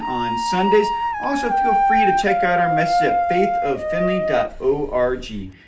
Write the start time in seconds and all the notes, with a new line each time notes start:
0.00 A#5
1.13 G#5
1.49 G5
2.25 F5
3.74 D#5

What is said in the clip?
on Sundays. Also, feel free to check out our message at faithoffinley.org.